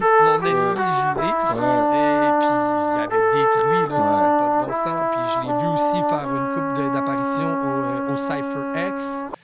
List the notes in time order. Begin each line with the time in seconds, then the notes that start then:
0.00 A4
0.41 G4
0.77 F#4
1.18 E4
1.57 D4
3.10 A4
3.89 D4
4.68 E4
5.45 D4
6.21 C#4